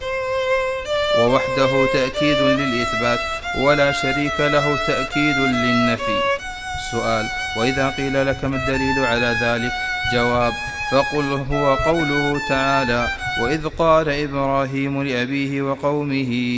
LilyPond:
\new Staff \with { instrumentName = "violin" } { \time 4/4 \tempo 4 = 141 c''2 d''4 c''4~ | c''4 d''4 e''2 | f''2 e''2 | f''4 e''4 cis''4 fis''4~ |
fis''1 | e''8 a''4 gis''4 fis''4.~ | fis''8 gis''2~ gis''8 e''4 | fis''4 a''4. g''8 fis''4 | }